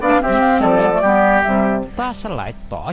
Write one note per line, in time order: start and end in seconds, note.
0.00 0.21 B3
0.00 0.20 D4
0.00 0.21 D5
0.00 0.22 F5
0.20 0.81 C4
0.20 0.62 C4
0.20 0.60 G4
0.20 0.40 E5
0.40 0.61 F5
0.60 1.02 F3
0.60 1.01 A4
0.60 1.42 D5
0.81 0.92 B3
0.92 1.02 A3
1.01 1.43 G3
1.01 1.43 B3
1.01 1.83 G4
1.42 1.87 C3
1.42 1.84 G3
1.42 1.83 E5